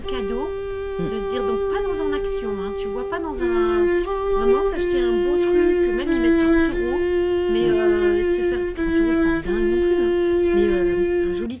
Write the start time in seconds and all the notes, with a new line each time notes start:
0.03 G4
3.38 F4
4.05 G4
4.74 F4
6.06 E4
6.72 F4
8.76 E4
9.44 F4